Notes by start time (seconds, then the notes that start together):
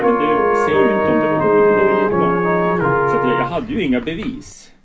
0.00 A#3 F4 A#4 C#5
0.35 G#3
0.71 G3 D#4
1.04 D#3
1.40 G#3 G#4 C5
1.76 G3
2.10 F3 C#4 C#5
2.43 D#4
2.79 C#3 F4 A#4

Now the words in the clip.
men det säger ju inte om det var Odin eller Jehova. Nej. Så att jag, jag hade ju inga bevis.